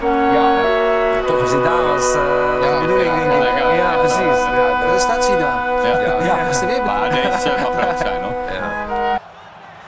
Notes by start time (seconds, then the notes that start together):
0.00 A#3 C#4 C#5 F#5
0.62 F#4 E5
1.21 B3 B4 D#5
3.05 D#4 F#5
8.55 G#3 G#5
8.87 A#4 F#5